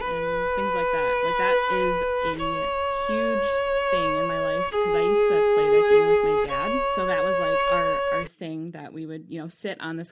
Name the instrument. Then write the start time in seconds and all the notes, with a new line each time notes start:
violin
0.00 B4
2.39 C#5
4.71 G#4
6.48 C#5